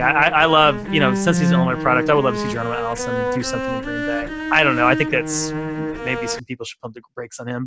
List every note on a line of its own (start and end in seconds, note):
0.00 0.40 D#3
0.42 0.63 A#3
0.64 0.85 G#3
0.87 1.29 G3
1.29 1.68 F3
1.68 2.11 D#3
2.15 2.55 G#3
2.55 2.97 A#3
2.97 3.39 B3
3.42 3.83 C4
3.83 4.26 D4
4.27 5.11 D#4
5.11 5.95 D#3
5.95 6.37 A#3